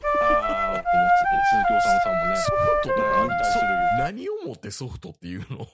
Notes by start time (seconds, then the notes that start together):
0.02 D5
0.41 E5
0.84 F5
1.24 G5
1.63 F5
2.04 E5
2.44 D5
2.87 C5
3.28 F5